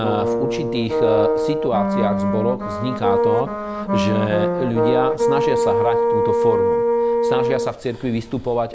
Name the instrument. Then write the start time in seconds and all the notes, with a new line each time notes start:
bassoon
0.00 A#2
0.88 D#3
1.71 G3
2.58 G#3
3.00 A#3
3.45 G#3
3.86 G3
4.29 F3
4.73 D#3
5.17 A#3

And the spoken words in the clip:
v určitých e, situáciách zboroch vzniká to, že ľudia snažia sa hrať túto formu. Snažia sa v cirkvi vystupovať